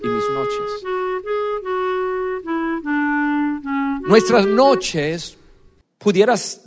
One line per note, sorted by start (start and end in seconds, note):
0.00 0.80 G#4
0.81 1.21 F#4
1.23 1.61 G#4
1.61 2.41 F#4
2.43 2.81 E4
2.81 3.61 D4
3.61 4.00 C#4
4.00 4.40 F#4
4.40 4.60 G4
4.61 4.81 F#4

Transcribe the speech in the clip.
y mis noches. Nuestras noches pudieras